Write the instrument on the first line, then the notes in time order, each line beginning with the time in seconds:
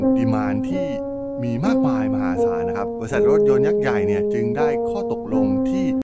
tuba
0.00 C4
0.71 C#4
1.64 C4
2.35 A#3
3.11 G#3
4.56 A#3
5.31 C4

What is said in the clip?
ดีมานที่มีมากมายมหาศาลนะครับ บริษัทรถยนต์ยักษ์ใหญ่เนี่ยจึงได้ข้อตกลงที่